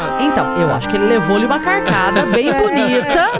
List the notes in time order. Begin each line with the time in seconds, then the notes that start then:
0.00 C4 D#4 G4
0.38 F4 A4
0.79 G3 D4 G4 A#4
1.19 D#4
1.62 F3 A4 C5
2.00 F4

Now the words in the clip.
nada. Então, eu É. acho que ele levou-lhe uma carcada bem bonita.